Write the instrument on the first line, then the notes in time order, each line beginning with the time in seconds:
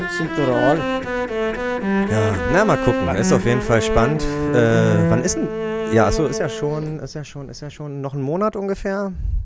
cello
0.00 F4
0.27 E4
0.52 D4
0.76 C4
1.03 B3
1.28 A3
1.55 B3
1.81 G3
2.07 A3
2.36 B3
2.60 C4
3.15 F#3
3.41 G#3
3.65 A3
4.16 D3
4.72 E3
5.23 A3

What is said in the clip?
Central. Ja, na mal gucken. Wa- Ist auf jeden Fall spannend. Äh, wann ist denn? Ja, achso, ist ja schon, ist ja schon, ist ja schon noch ein Monat ungefähr.